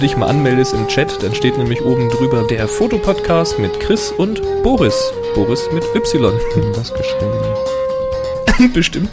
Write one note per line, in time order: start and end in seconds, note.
0.00 1.26 G4
1.26 1.69 G#4
1.71 2.55 A#4
2.55 4.26 G#4
4.29 4.72 G4
4.73 5.13 C5
5.13 6.84 A#4
6.88 8.58 C5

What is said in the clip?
dich mal anmeldest im Chat. Dann steht nämlich oben drüber der Fotopodcast mit Chris und Boris. Boris mit Y. denn das geschrieben. Bestimmt